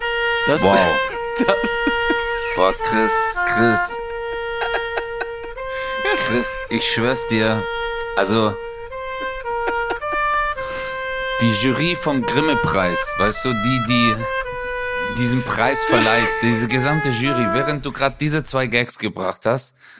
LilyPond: \new Staff \with { instrumentName = "oboe" } { \time 4/4 \tempo 4 = 108 ais'4 c''4 ais'2~ | ais'4 a'4 f'4 ais'4~ | ais'2 c''2 | ais'1 |
c''4 ais'4 d''4 c''4~ | c''2 ais'4 c''8 d''8 | e''4 d''8 c''8 b'2 | a'2 gis'4 e'4 | }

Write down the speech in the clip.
Das, Wow. das, Boah, Chris, Chris. Chris, ich schwör's dir. Also, die Jury vom Grimme-Preis, weißt du, die, die diesen Preis verleiht, diese gesamte Jury, während du gerade diese zwei Gags gebracht hast,